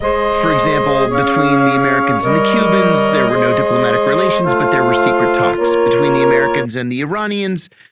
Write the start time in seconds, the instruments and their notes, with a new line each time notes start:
0.00 bassoon G#3, clarinet G#4 D#5, saxophone C5
1.08 bassoon C#4, saxophone C#5, clarinet F5
2.22 bassoon G3, clarinet A#4 D#5
3.30 bassoon G#3, clarinet G#4, saxophone C5
4.43 bassoon A3, clarinet F4 F5
5.56 bassoon A#3, saxophone A#4, clarinet C#5